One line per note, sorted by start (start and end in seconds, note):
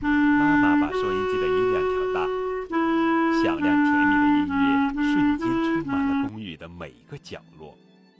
0.02 0.88 D4
0.88 2.67 F#4
2.69 3.57 E4
3.57 4.46 D4
4.46 4.91 C#4
4.93 5.38 D4
5.38 5.82 E4
5.84 6.29 C#4